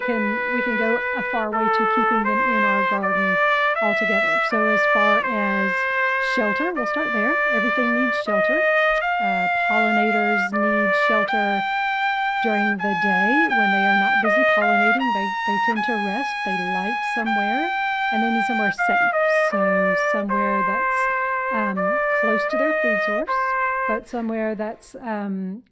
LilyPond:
\new Staff \with { instrumentName = "trumpet" } { \time 4/4 \tempo 4 = 80 b'2 a'4 c''4 | d''4 e''4 d''4 c''4~ | c''4 d''2 dis''4 | f''2 d''4 g''4~ |
g''4 gis''4 g''4 dis''8 f''8 | ais''4 gis''2 g''4~ | g''4 f''8 dis''8 d''4 c''4~ | c''4 d''4 dis''4 c''4 | }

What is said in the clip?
can we can go a far way to keeping them in our garden altogether. So as far as shelter, we'll start there. Everything needs shelter. Uh, pollinators need shelter during the day when they are not busy pollinating they they tend to rest they light somewhere and they need somewhere safe so somewhere that's um, close to their food source but somewhere that's um,